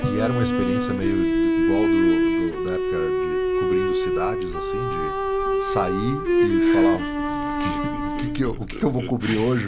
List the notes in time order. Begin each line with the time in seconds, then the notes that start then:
0.00 B3
1.02 E4
2.53 F#4
4.53 G4
6.25 F4
6.50 E4
6.98 D4